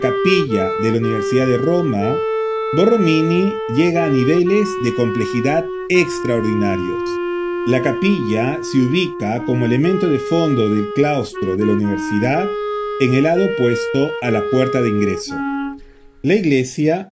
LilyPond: \new Staff \with { instrumentName = "clarinet" } { \time 4/4 \tempo 4 = 122 g'4 a'4 g'2 | a'1 | g'4 fis'2. | f'1~ |
f'2. dis'4 | gis'2. fis'8 f'8 | dis'4 gis'2 ais'4~ | ais'4 gis'2 cis'4 | }